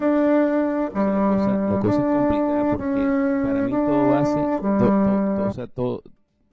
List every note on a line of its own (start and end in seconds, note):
0.00 0.90 D4
0.94 1.85 G3
1.85 2.77 D4
2.77 3.69 C#4
3.69 4.61 D4
4.61 5.53 G3